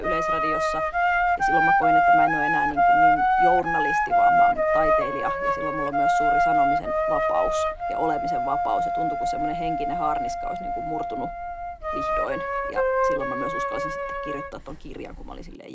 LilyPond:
\new Staff \with { instrumentName = "flute" } { \time 4/4 \tempo 4 = 132 dis''2 f''4 g''4 | f''4 gis''4 f''4 fis''4 | gis''4 f''4 dis''4 cis''4~ | cis''4 f''2 dis''4~ |
dis''4 f''2.~ | f''1~ | f''2 dis''4 cis''4 | c''4 cis''2. | }